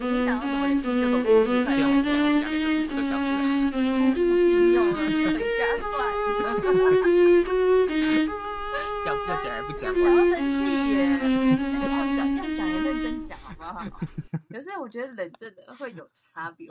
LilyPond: \new Staff \with { instrumentName = "viola" } { \time 4/4 \tempo 4 = 145 b4 cis'4 b4 a8 b8 | cis'4 d'4 dis'4 cis'4~ | cis'4 c'4 f'2 | dis'4 ais'4 gis'2 |
fis'4 f'4 fis'4 dis'4 | gis'2.~ gis'8. fis'16 | f'4 cis'2 c'4 | cis'2 dis'2 | }